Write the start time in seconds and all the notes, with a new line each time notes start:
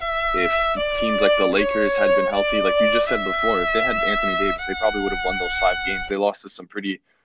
0.00 E5
0.76 D5
1.56 C#5
2.32 D5
3.06 E5
4.58 F#5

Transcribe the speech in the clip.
If teams like the Lakers had been healthy, like you just said before, if they had Anthony Davis, they probably would have won those five games. They lost to some pretty,